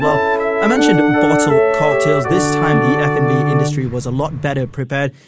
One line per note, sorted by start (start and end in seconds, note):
0.00 0.76 C#4
0.00 0.75 E4
0.00 1.14 A4
0.00 0.38 A5
0.38 0.75 E5
0.75 1.48 D4
0.75 1.13 D4
0.75 1.49 F#5
1.13 1.88 A4
1.13 1.51 D5
1.48 2.23 A3
1.48 2.26 C#5
1.48 2.24 E5
1.88 2.23 G4
2.23 3.73 F#4
2.23 3.76 A4
2.23 3.74 D5
2.30 3.80 D3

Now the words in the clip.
well. I mentioned bottle cocktails. This time, mm-hmm. the F&B industry was a lot better prepared.